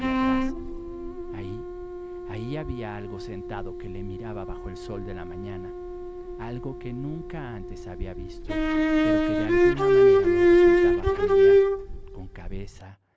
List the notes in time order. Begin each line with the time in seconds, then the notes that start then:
0.00 C4
0.49 F4
8.49 D#4
9.48 F4
9.78 G4
10.24 F4
11.03 G4
11.17 G#4
11.27 G4